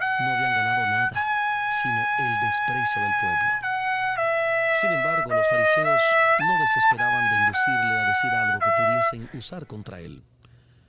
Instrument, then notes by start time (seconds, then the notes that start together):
trumpet
0.00 F#5
1.14 G#5
3.62 F#5
4.16 E5
5.29 D#5
5.84 E5
6.39 A5
6.96 G#5
7.53 F#5
8.60 E5